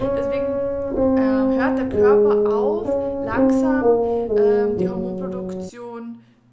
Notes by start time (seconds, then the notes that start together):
0.00 C#4
0.95 C4
1.92 G#3
2.84 C#4
3.35 C4
3.81 A#3
4.28 G#3
4.77 F#3